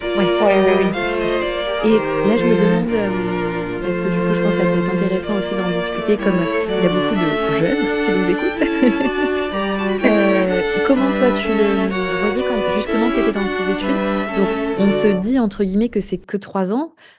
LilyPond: <<
  \new Staff \with { instrumentName = "violin" } { \time 4/4 \tempo 4 = 126 d''4 dis''4 f''8 dis''8 d''4 | c''2 ais'2 | c''2. d''4~ | d''4 cis''4 d''4 e''4 |
fis''4. g''8 a''2 | ais''8 a''16 b''16 g''4 fis''4 e''4~ | e''4 fis''4 d''4 e''4 | fis''4 e''2 d''4 | }
  \new Staff \with { instrumentName = "violin" } { \time 4/4 ais'2 c''4. ais'8~ | ais'4 a'4 f'2~ | f'1~ | f'4 e'4 fis'4 a'4~ |
a'2. d''4~ | d''4 cis''4 a'4 b'4 | a'4 cis''4 b'4 a'8 g'8 | fis'4 b'4 a'2 | }
  \new Staff \with { instrumentName = "viola" } { \time 4/4 f'4 g'4 f'4. g'16 gis'16 | g'4 f'8 dis'8 d'2 | a2. ais4~ | ais4. a4 d'4 cis'8 |
d'2 e'4 fis'4 | g'8 fis'8 e'4 d'2 | cis'4 fis'2 e'4 | d'2 cis'4 fis'4 | }
  \new Staff \with { instrumentName = "cello" } { \time 4/4 ais4 g4 a4 ais4 | dis4 f4 ais,2 | f2. ais4~ | ais8 a8 g8 a8 fis8 d8 a4 |
d'2 cis'4 d'4 | g4 a4 d'4 g4 | a4 ais4 b4 cis'4 | d'4 g4 a4 d4 | }
>>